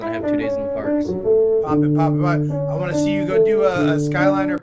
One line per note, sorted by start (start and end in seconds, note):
0.01 0.21 E4
0.22 0.41 D4
0.41 0.83 C#4
0.84 1.04 D4
1.07 1.24 F#3
1.24 1.65 A3
1.68 2.49 D3
2.49 2.90 C#4
2.91 3.31 D4
3.31 3.73 A3
3.75 4.16 D3
4.16 4.58 D4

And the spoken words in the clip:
then I have two days in the parks. Pop it, pop it, pop it. I want to see you go do a, a Skyliner